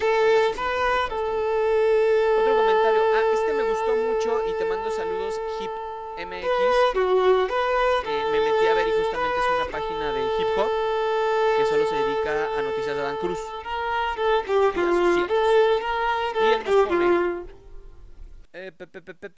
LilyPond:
\new Staff \with { instrumentName = "violin" } { \time 4/4 \tempo 4 = 110 a'4 b'4 a'2~ | a'1~ | a'2.~ a'8. b'16~ | b'8. fis'4 b'4 a'4~ a'16~ |
a'8. b'4 a'2~ a'16~ | a'1~ | a'4 ais'4 a'8 g'8 f'4 | a'4 ais'4 a'8 g'8 f'4 | }